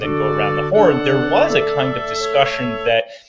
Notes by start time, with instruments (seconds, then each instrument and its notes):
0.00 tuba D3, clarinet F#4 A4, oboe D5
0.71 tuba D4, clarinet A4 D5, oboe F#5
1.44 tuba A3, oboe E5
2.19 clarinet C#5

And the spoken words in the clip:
then go around the horn. There was a kind of discussion that